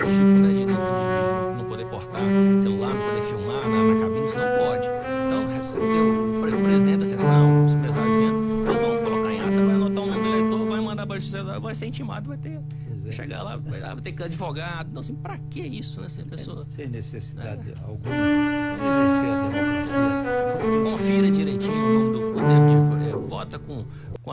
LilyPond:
\new Staff \with { instrumentName = "double bass" } { \time 4/4 \tempo 4 = 83 g4 fis2 g4 | gis4 a4 b4 c'4 | a4 g4 d4 a4 | ais8 a8 g4 a4 d4~ |
d1~ | d1~ | d4 d'4 cis'4 d'8 cis'8 | b8 a8 g4 a4 d4 | }